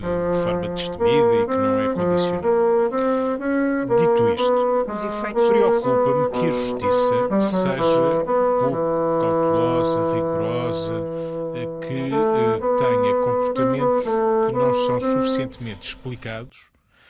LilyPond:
\new Staff \with { instrumentName = "bassoon" } { \time 4/4 \tempo 4 = 124 f2 ais4 c'4 | f4 ais4 c'4 cis'4 | ais4 b4 gis4 ais4 | b4 b,4 b4 g8 fis8 |
e4 b4 e2~ | e1~ | e4 a4 b2 | c'8 b8 a4 b4 c'4 | }